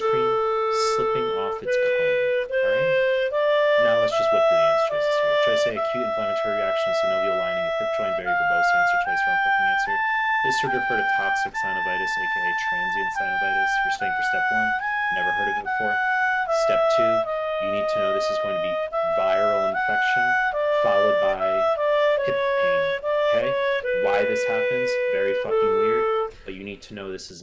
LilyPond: \new Staff \with { instrumentName = "clarinet" } { \time 4/4 \tempo 4 = 73 a'2 b'4 c''4 | d''4 e''4 d''4 e''4~ | e''2 f''4 g''4 | a''4 g''4 a''2 |
g''4 fis''4 gis''4 fis''4 | e''4 dis''2 e''4 | fis''4 d''4 e''8 d''8 cis''4 | d''8 cis''8 b'2 a'4 | }